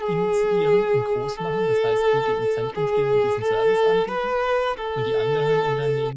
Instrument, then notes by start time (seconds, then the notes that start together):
violin
0.00 G#4
1.36 A4
2.75 G#4
3.41 A4
4.08 B4
4.76 A4